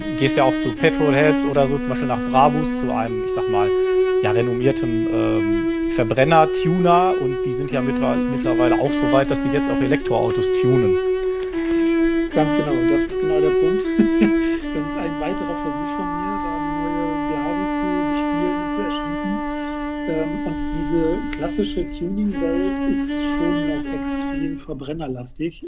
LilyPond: \new Staff \with { instrumentName = "viola" } { \time 4/4 \tempo 4 = 78 dis'4 cis'4 b2 | fis'2 e'2 | fis'2 b4 e'8 d'8 | cis'4 fis'2 e'4 |
d'8 e'8 fis'4 e'4 d'4~ | d'1~ | d'1~ | d'4 cis'4 d'4 cis'4 | }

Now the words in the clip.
gehst ja auch zu Petrolheads oder so, zum Beispiel nach Brabus, zu einem, ich sag mal, ja, renommiertem ähm, Verbrenner-Tuner und die sind ja mittlerweile auch so weit, dass sie jetzt auch Elektroautos tunen. Ganz genau, das ist genau der Punkt. Das ist ein weiterer Versuch von mir, da eine neue Blase zu bespielen und zu erschließen. Ähm, und diese klassische Tuning-Welt ist schon noch extrem verbrennerlastig.